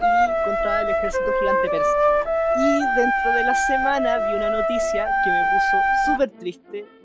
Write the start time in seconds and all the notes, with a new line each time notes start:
0.00 F5
0.27 E5
1.12 C5
1.66 D5
2.24 E5
2.79 G5
3.93 E5
5.05 G5